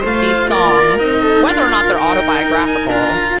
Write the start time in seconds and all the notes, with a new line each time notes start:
0.00 A3 F4 C5 F5
0.49 A#3 A#4 D5
0.98 C4 D#4 D#5
1.21 A4
1.46 D4 F4 A#4 F5
1.93 D#4 G5
2.65 G#5
2.87 D4 F4 A#5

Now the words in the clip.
these songs, whether or not they're autobiographical,